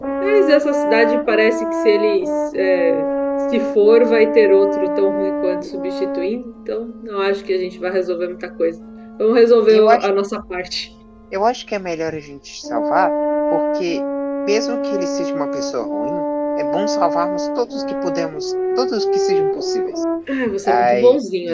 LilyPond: \new Staff \with { instrumentName = "horn" } { \time 4/4 \tempo 4 = 95 cis'4 d'4 e'4. d'8 | cis'2 d'2~ | d'4 cis'4 a2~ | a1~ |
a1 | d'2 cis'2~ | cis'4 d'2. | cis'4 fis'4 g'4 fis'8 e'8 | }